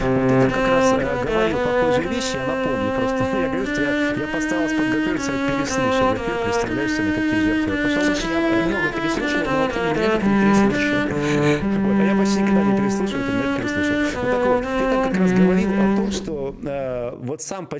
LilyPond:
\new Staff \with { instrumentName = "cello" } { \time 4/4 \tempo 4 = 119 c4 c'4 b8 a8 b4 | c'2.~ c'16 d'8.~ | d'16 dis'2 cis'4 c'8.~ | c'16 ais4 dis'2 d'8.~ |
d'16 e'4 f'8 e'8 d'8 c'8 ais8 a16~ | a16 g4 d'8. d4 g4~ | g2 cis'4 d'4 | b4 c'4 fis4 g4 | }